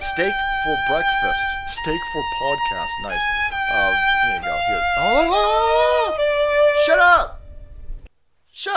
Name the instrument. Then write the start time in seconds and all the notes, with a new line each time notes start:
violin
0.00 G5
1.76 A#5
3.09 G#5
3.51 G5
4.42 F5
5.31 D#5
6.18 D5